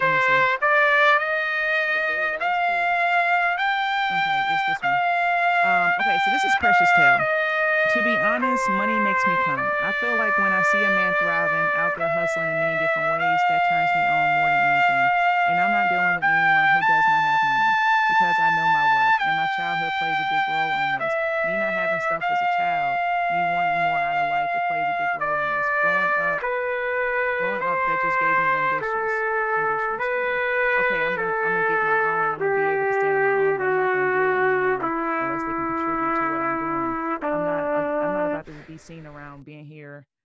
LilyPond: \new Staff \with { instrumentName = "trumpet" } { \time 4/4 \tempo 4 = 50 c''8 d''8 dis''4 f''4 g''4 | f''4 g''8 f''8 dis''4 c''4 | d''2 e''4 f''4~ | f''4. g''8 a''2 |
g''4. e''4 f''4.~ | f''4 d''4 b'4 c''4 | a'4 b'4 a'4 g'4 | fis'4 e'2 d'4 | }